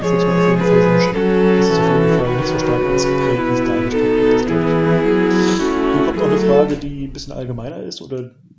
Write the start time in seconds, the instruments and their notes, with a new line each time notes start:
0.00 cello F3, viola G#3, violin G#4 C#5
0.59 violin B4
1.13 cello F#3, viola C#4, violin F#4 A4
1.68 cello E3
2.24 cello D#3, viola F#3, violin B4
2.82 cello C#3
3.34 cello B2, viola B3, violin E4
3.90 violin D#4 A4
4.46 cello E3, violin E4 G#4
5.04 cello F#3
5.57 cello A3, viola C#4, violin F#4
6.15 cello F#3, viola A3, violin G#4
6.42 violin A4